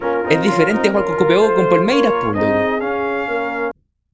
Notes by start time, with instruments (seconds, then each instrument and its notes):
0.00 tuba A#3, trombone C#4, horn F4, trumpet A#4
0.25 tuba C4, trombone D#4
0.47 tuba C#4, trombone F4
0.70 tuba C4, trombone D#4
0.94 tuba C#4, trombone F4, horn A#4
1.19 tuba A#3
1.40 tuba A3, trumpet C5, horn C5
1.86 tuba A#3, horn A#4, trumpet C#5
2.33 tuba C4, trombone D#4, horn G#4, trumpet D#5
2.80 trombone C#4, tuba C#4, trumpet F5
3.27 tuba A#3, horn A#4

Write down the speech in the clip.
Es diferente a jugar con Copiapó con Palmeiras, po, loco.